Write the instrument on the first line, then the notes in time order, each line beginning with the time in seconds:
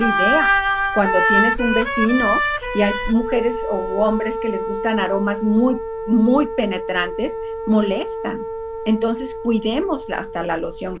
oboe
0.00 G4
1.03 A4
1.58 B4
1.85 C#5
2.08 D5
2.61 B4
3.13 A4